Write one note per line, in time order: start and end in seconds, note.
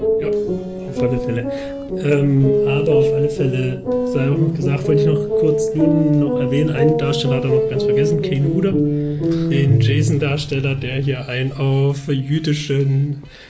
0.00 0.21 A3
0.21 0.46 G#3
0.47 0.95 F#3
0.95 1.43 B3
1.43 1.89 C#4
1.89 2.37 F#3
2.42 2.88 G#3
2.88 3.36 A3
3.36 3.84 F#3
3.86 4.32 B3
4.32 4.56 E3
4.61 4.82 F#3
4.82 5.29 G#3
5.29 5.77 A3
5.78 6.26 D4
6.26 6.75 B3
6.76 7.24 A#3
7.24 7.47 B3
7.47 7.72 A3
7.74 8.20 G#3
8.20 8.42 F#3
8.42 8.67 E3
8.70 9.19 D3
9.20 9.66 E3
9.66 10.14 A2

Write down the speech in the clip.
Ja, auf alle Fälle. Ähm, aber auf alle Fälle sei auch noch gesagt, wollte ich noch kurz nun noch erwähnen, einen Darsteller hat er noch ganz vergessen, Kane Huder, den Jason-Darsteller, der hier ein auf jüdischen